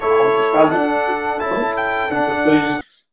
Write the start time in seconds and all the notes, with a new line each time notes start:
0.00 A3 E4 A4 C#5
0.69 D4 F#5
1.39 C#4 E4 A5
1.76 G5
2.09 D4 F#5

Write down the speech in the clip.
alguns casos, pronto, situações